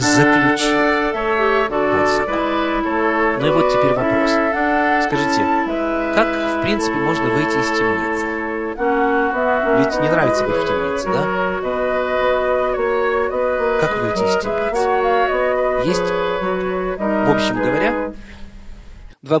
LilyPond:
<<
  \new Staff \with { instrumentName = "flute" } { \time 4/4 \tempo 4 = 106 fis''2 e''4 d''4~ | d''4 cis''4 d''4 e''4 | fis''4 a''4 e''2 | cis''2.~ cis''8 fis''8~ |
fis''8 e''4 dis''4 cis''4.~ | cis''8 dis''2 cis''4 dis''8~ | dis''4. e''8 fis''8 f''8 dis''4 | cis''2 dis''4 b'4 | }
  \new Staff \with { instrumentName = "oboe" } { \time 4/4 a'4 d''4 cis''4 a'4 | b'4 a'4 b'4 a'4~ | a'2 b'2 | a'2.~ a'8 fis'8~ |
fis'2 b'4. ais'8~ | ais'8 b'2 cis''4 b'8~ | b'4 ais'8 b'8 cis''4. b'8~ | b'2 ais'4 gis'4 | }
  \new Staff \with { instrumentName = "clarinet" } { \time 4/4 d'4 a'4. g'8 fis'4 | e'2 fis'4 e'4 | d'4 e'2.~ | e'2.~ e'8 cis'8~ |
cis'8 b8 cis'8 dis'8 e'16 fis'16 gis'4 fis'8~ | fis'1~ | fis'8 gis'8 ais'8 gis'8 fis'2 | gis'4 fis'4 dis'2 | }
  \new Staff \with { instrumentName = "bassoon" } { \time 4/4 d4 d'4 a4 d4 | gis4 a4 b4 cis'4 | d'4 cis'4 gis2 | a2.~ a8 ais8~ |
ais8 b8 ais8 b8 gis8 e8 cis8 fis8~ | fis8 b,4 b4 ais4 b8 | ais8 gis8 fis8 gis8 ais4 b4 | f4 fis4 g4 gis4 | }
>>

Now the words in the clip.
заключило– под закон. Ну и вот теперь вопрос. Скажите, как, в принципе, можно выйти из темницы? Ведь не нравится быть в темнице, да? Как выйти из темницы? Есть, в общем говоря, два